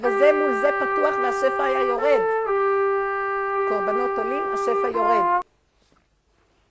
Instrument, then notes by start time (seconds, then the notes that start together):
trombone
0.03 G4
1.98 A4
2.46 G4
4.93 F4